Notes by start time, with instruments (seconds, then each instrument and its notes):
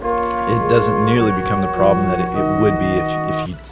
0.00 tuba A#3, trombone F4, horn A#4, trumpet C#5
0.58 tuba G#3
1.18 tuba F#3, trombone F#4
1.74 tuba F3
2.33 tuba D#3, trumpet D#5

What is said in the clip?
it doesn't nearly become the problem that it, it would be if if you